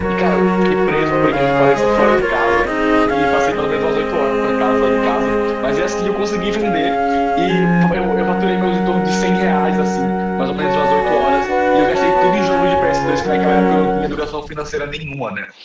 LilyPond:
<<
  \new Staff \with { instrumentName = "flute" } { \time 4/4 \tempo 4 = 136 cis''2 dis''4 f''4 | dis''4 cis''4 dis''4 f''4 | dis''1~ | dis''2. f''4~ |
f''4 gis''4 fis''2~ | fis''1 | a''4 gis''4 fis''4 a''4 | gis''2 fis''2 | }
  \new Staff \with { instrumentName = "horn" } { \time 4/4 ais'2~ ais'8 c''8 cis''4 | c''4 ais'4 gis'2~ | gis'1~ | gis'1~ |
gis'2 ais'2~ | ais'1 | cis''4 d''8 cis''8 b'4 cis''4~ | cis''4. b'8 ais'2 | }
  \new Staff \with { instrumentName = "cello" } { \time 4/4 fis'2. gis'4~ | gis'8 fis'8 f'4 dis'4 cis'4 | c'1~ | c'2. cis'4~ |
cis'1~ | cis'1 | fis'1~ | fis'4 f'4 cis'2 | }
  \new Staff \with { instrumentName = "cello" } { \time 4/4 fis2 dis4 cis4 | gis4 ais4 c'4 cis'4 | gis1~ | gis2. cis'4~ |
cis'4 f4 fis2~ | fis1~ | fis4 b8 cis'8 d'4 cis'8 b8 | cis'4 cis4 fis2 | }
>>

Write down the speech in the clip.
E, cara, eu fiquei preso, por que pareça, fora de casa e passei mais ou menos umas 8 horas trancado fora de casa. Mas é assim eu consegui vender e eu, eu faturei meus em torno de 100 reais, assim, mais ou menos umas 8 horas. E eu gastei tudo em jogo de PS2, que naquela época eu não tinha educação financeira nenhuma, né?